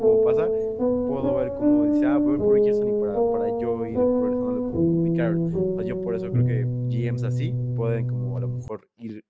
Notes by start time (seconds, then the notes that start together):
0.00 A3
0.79 B3
1.22 C#4
1.59 D4
2.38 G#3
3.14 A#3
3.94 B3
4.74 E3
5.53 F#3
6.32 B2